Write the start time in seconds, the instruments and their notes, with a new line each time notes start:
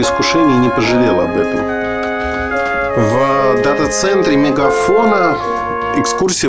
0.00 tuba C#4, trombone F4, horn C#5, trumpet G#5
0.83 tuba C4, trombone D#4, horn D#5
1.26 trombone G#4
1.67 trumpet F#5
2.50 tuba C#4, horn C#5, trumpet F5
2.89 trumpet D#5
3.31 tuba G#3, horn C5
4.57 tuba A3, trombone F4, trumpet F5
5.39 tuba A#3, horn A#4, trumpet C#5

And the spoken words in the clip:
искушение и не пожалел об этом. В дата-центре Мегафона экскурсия